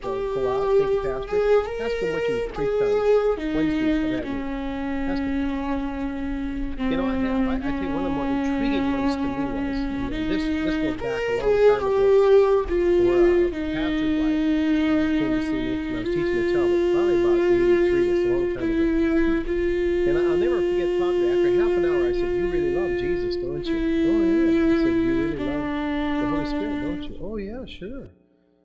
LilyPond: \new Staff \with { instrumentName = "viola" } { \time 4/4 \tempo 4 = 71 g'4. gis'8 ais'4 gis'4 | dis'4 cis'2. | c'4 cis'2. | dis'4 ais'8 gis'8 g'4 f'4 |
dis'2. f'4~ | f'2 e'4 f'4~ | f'1 | e'2 d'2 | }